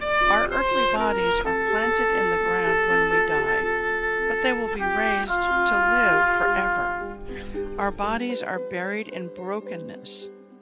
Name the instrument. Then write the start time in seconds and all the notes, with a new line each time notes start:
oboe
0.00 D5
0.51 C5
0.99 A#4
1.44 A4
4.78 G4
5.27 F4